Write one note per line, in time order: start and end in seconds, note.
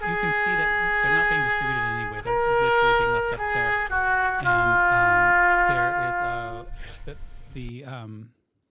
0.00 2.22 G#4
2.25 3.36 A#4
3.37 3.89 G#4
3.89 4.43 F#4
4.43 6.65 F4